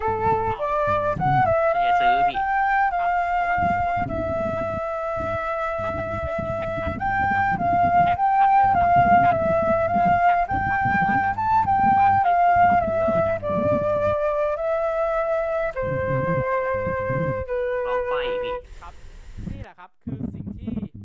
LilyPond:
\new Staff \with { instrumentName = "flute" } { \time 4/4 \tempo 4 = 103 a'4 d''4 fis''8 e''8 f''4 | g''4 f''2 e''4~ | e''1 | g''4 f''4 g''4 f''4 |
e''4 f''4 g''4. a''8 | g''4 f''4 e''4 d''4~ | d''4 e''2 c''4~ | c''2 b'2 | }